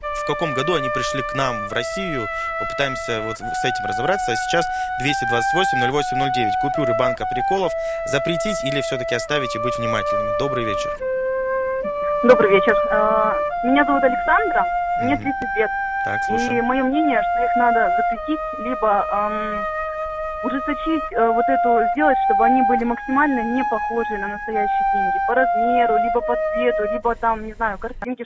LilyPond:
\new Staff \with { instrumentName = "flute" } { \time 4/4 \tempo 4 = 71 d''2 e''2 | fis''2 g''4 fis''4 | e''8 fis''16 g''16 e''2 d''4~ | d''4 c''4 d''2 |
f''2 g''2 | f''4. dis''2~ dis''8~ | dis''4 f''4 g''4 gis''4~ | gis''4 g''4 f''4 dis''4 | }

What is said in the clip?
в каком году они пришли к нам в Россию, попытаемся вот с этим разобраться. А сейчас 228-08-09. Купюры банка приколов запретить или все-таки оставить и быть внимательными. Добрый вечер. Добрый вечер. Э, Меня зовут Александра, мне Мгм. 30 лет. Так, И слушаем. мое мнение, что их надо запретить, либо эм, ужесточить э, вот эту, сделать, чтобы они были максимально не похожи на настоящие деньги. По размеру, либо по цвету, либо там, не знаю, картинки,